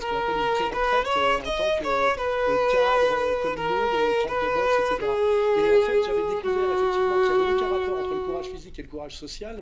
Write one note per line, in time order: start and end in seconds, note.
0.00 0.71 A#4
0.73 1.05 B4
1.05 1.40 C#5
1.44 1.80 D#5
1.83 2.17 C#5
2.17 3.56 B4
3.56 4.27 A#4
4.28 4.99 B4
5.00 6.43 G#4
6.43 8.57 F#4